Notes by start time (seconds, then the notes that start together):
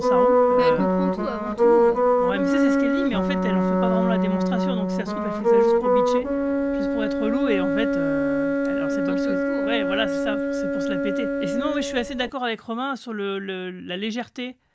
0.00 B3
0.76 F#3
1.15 G#3
1.57 A#3
1.93 B3
2.32 C#4
3.11 F#3
5.05 G#3
5.42 A#3
5.81 B3
6.23 C#4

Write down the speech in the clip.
Saru. Mais elle comprend tout avant tout le monde. Ouais, mais ça, c'est ce qu'elle dit, mais en fait, elle en fait pas vraiment la démonstration. Donc, si ça se trouve, elle fait ça juste pour bitcher, juste pour être relou, et en fait, euh, alors, c'est pas parce que. ouais, voilà, c'est ça, pour- c'est pour se la péter. Et sinon, oui, je suis assez d'accord avec Romain sur le, le- la légèreté.